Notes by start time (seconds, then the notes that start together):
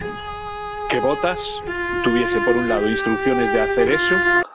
0.00 G#4
1.67 F4
2.76 G4
3.90 F4